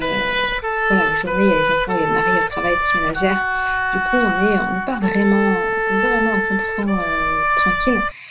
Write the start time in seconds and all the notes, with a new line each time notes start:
0.00 B4
0.62 A4
1.26 B4
1.88 A4
2.50 D5
3.13 F#4
5.01 A4
6.86 D5